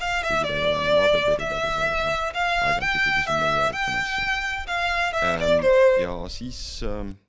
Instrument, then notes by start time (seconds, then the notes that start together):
violin
0.00 F5
0.23 E5
0.43 D5
1.39 E5
2.34 F5
2.80 G5
3.26 E5
3.72 G5
4.66 F5
5.13 E5
5.39 D5
5.61 C5